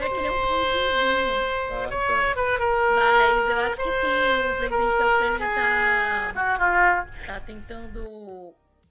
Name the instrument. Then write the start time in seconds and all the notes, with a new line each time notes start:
oboe
0.00 C5
1.89 C#5
2.35 B4
2.59 A#4
3.78 C5
4.70 A#4
5.39 G#4
6.35 F#4
6.58 F4